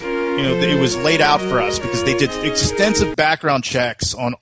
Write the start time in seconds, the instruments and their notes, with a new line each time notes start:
0.00 cello A#3, viola C#4, violin F4 A#4
0.45 cello F3, viola F4, violin A4 C5
0.89 cello A#3, violin A#4 C#5
1.11 cello G#3
1.33 cello F#3, viola F#4, violin D#5
1.59 cello G#3
1.80 cello A#3, viola F4, violin C#5
2.23 cello C4, viola D#4, violin G#4 D#5
2.46 cello C#4
2.68 cello D#4, violin A#4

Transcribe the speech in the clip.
you know, it was laid out for us because they did extensive background checks on